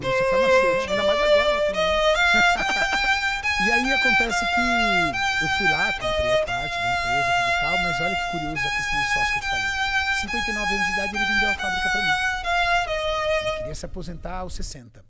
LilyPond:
\new Staff \with { instrumentName = "violin" } { \time 4/4 \tempo 4 = 140 c''2 d''2 | dis''4 f''4 g''2 | gis''4 g''4 f''2 | g''2 dis''4 f''4~ |
f''1 | gis''2 g''2 | gis''2 g''4 fis''4~ | fis''4 f''4 dis''2 | }